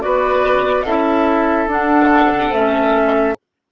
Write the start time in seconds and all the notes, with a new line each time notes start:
0.00 B3 F#4 B4 D5
0.85 C#4 E4 A4 E5
1.66 D4 F#5
2.52 A3 C#4 E5